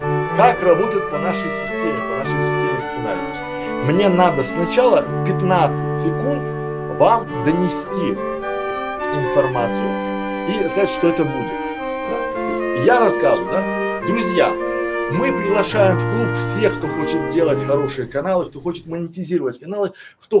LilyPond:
<<
  \new Staff \with { instrumentName = "trumpet" } { \time 4/4 \tempo 4 = 107 d''2 e''2 | d''4 fis''2 e''4~ | e''8 d''2.~ d''8~ | d''2. g''4 |
a''4 g''2.~ | g''2 f''8 dis''8 d''4 | dis''4 c''4 d''4 c''4 | ais'2 g'4 gis'4 | }
  \new Staff \with { instrumentName = "saxophone" } { \time 4/4 a'4 d''2 cis''4 | a'2 b'2 | a'4 fis'2.~ | fis'4 a'4 b'8 c''8 d''4~ |
d''8 c''8 b'2 c''4 | ais'4 c''2 ais'4~ | ais'4 c''4. ais'4 a'8 | f'2 dis'2 | }
  \new Staff \with { instrumentName = "viola" } { \time 4/4 fis'8 g'8 a'4 ais'4 a'8 g'8 | fis'4 d'2. | cis'4 a2.~ | a4 d'4 g'2 |
fis'4 d'2 dis'4~ | dis'2 f'2 | g'4 f'2~ f'8 dis'8 | d'2 ais4 gis4 | }
  \new Staff \with { instrumentName = "double bass" } { \time 4/4 d8 e8 fis4 g4 a4 | d4 d'8 cis'8 b8 a8 g4 | a4 d2.~ | d4 fis4 g8 a8 b8 c'8 |
d'4 g2 c'8 d'8 | dis'8 d'8 c'8 ais8 a4 ais8 gis8 | g4 a4 ais4 f4 | ais,2 dis4 c4 | }
>>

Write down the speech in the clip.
как работает по нашей системе, по нашей системе сценария. То есть мне надо сначала 15 секунд вам донести информацию и сказать, что это будет. Да? То есть я рассказываю, да, друзья, мы приглашаем в клуб всех, кто хочет делать хорошие каналы, кто хочет монетизировать каналы, кто